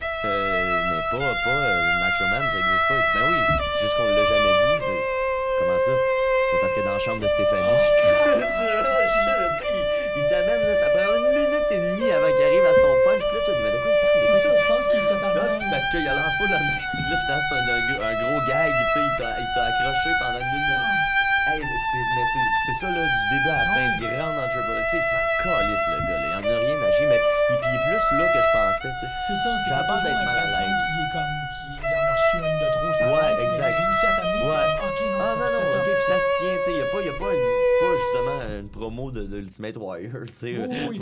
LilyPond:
\new Staff \with { instrumentName = "violin" } { \time 4/4 \tempo 4 = 50 e''4 f''4 e''4 d''4 | c''2 d''4 e''4 | d''2 c''4 d''4~ | d''4 g''4 fis''4 e''4 |
fis''4 g''4 a''4 g''4 | e''2 d''4 e''4 | fis''2~ fis''8 e''8 dis''4 | e''8 dis''8 cis''2 b'4 | }